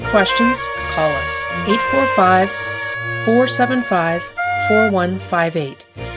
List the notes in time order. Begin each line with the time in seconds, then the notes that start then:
0.03 A#4
0.28 C5
0.56 C#5
1.68 C5
2.22 C#5
4.37 F5